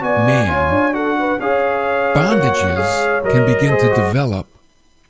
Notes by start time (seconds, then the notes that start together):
0.00 B3 F#4 D5 G#5
0.47 C#4 F4 C#5
0.69 D4
0.92 F#4 A4 F#5
1.19 B4
1.39 C#4 G#4 C#5 F5
2.28 A#3 F#4 F#5
2.75 G#3 G#4 F5
3.23 F#3 A#4 D#5
3.67 G#3 G#4 C5
3.90 F#4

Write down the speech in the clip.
man, bondages can begin to develop